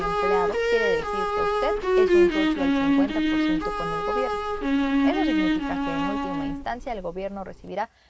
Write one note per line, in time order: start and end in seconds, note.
0.00 0.51 G#4
0.53 1.02 A#4
1.02 1.78 G#4
1.83 2.08 F#4
2.08 2.30 F4
2.30 2.55 D#4
2.55 3.06 C#4
3.09 3.60 D#4
3.60 4.61 G#4
4.61 5.12 C#4
5.12 5.59 D#4
5.59 6.61 C#4